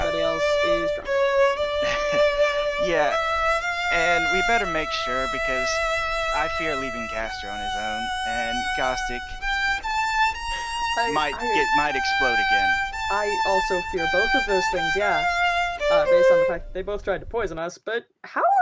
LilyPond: \new Staff \with { instrumentName = "violin" } { \time 4/4 \tempo 4 = 116 d''2 cis''4 d''4~ | d''2 e''4 f''4~ | f''4 e''2.~ | e''2 fis''2~ |
fis''2~ fis''16 g''8. a''4 | ais''2 a''4 g''4~ | g''4 a''2 g''4 | a''8 g''8 f''4. d''8 c''4 | }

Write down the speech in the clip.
everybody else is drunk. yeah. And we better make sure because I fear leaving Caster on his own and Caustic I might I, get might explode again. I also fear both of those things. Yeah. Uh, based on the fact that they both tried to poison us, but how are